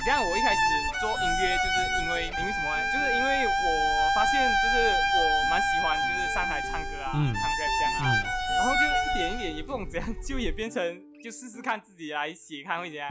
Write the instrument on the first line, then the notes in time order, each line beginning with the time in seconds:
violin
0.00 A5
0.93 F#5
2.32 G5
7.33 A5
8.03 G5
8.23 F#5